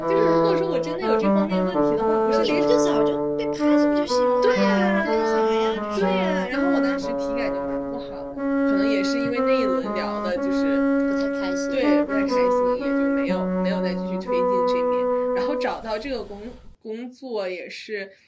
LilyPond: \new Staff \with { instrumentName = "bassoon" } { \time 4/4 \tempo 4 = 122 e2 a8 g8 fis8 d8 | a4 d2~ d16 d'8.~ | d'16 b4 g4 a4. gis16~ | gis16 fis4 cis'4 cis4.~ cis16~ |
cis4 cis'2 c'4 | gis4 cis'2. | d'8 cis'8 b4 cis'4 fis4~ | fis4 b2. | }